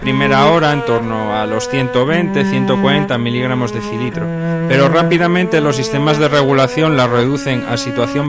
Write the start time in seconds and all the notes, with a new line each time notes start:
0.02 G#3
0.54 A#3
1.03 B3
2.07 G3
3.08 G#3
4.12 E3
5.20 A3
6.22 B3
7.26 C#4